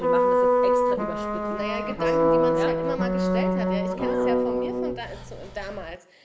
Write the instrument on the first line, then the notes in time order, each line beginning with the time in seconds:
bassoon
0.00 B3
0.96 G#3
1.97 E3
2.97 F#3
3.97 B2